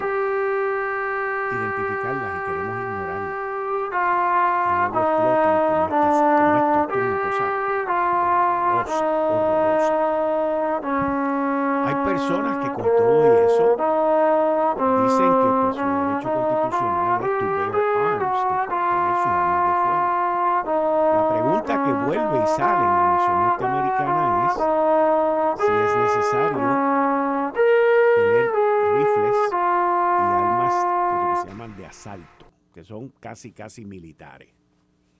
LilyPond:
\new Staff \with { instrumentName = "trombone" } { \time 4/4 \tempo 4 = 61 g'1 | f'4 dis'4 d'4 g'4 | f'4 dis'2 cis'4~ | cis'4 ais4 dis'4 c'4 |
cis'8 dis'8 f'8 g'8 gis'8 fis'8 f'4~ | f'4 dis'4 cis'8 dis'8 f'4 | fis'8 f'8 dis'4 gis'4 cis'4 | ais'4 gis'4 f'2 | }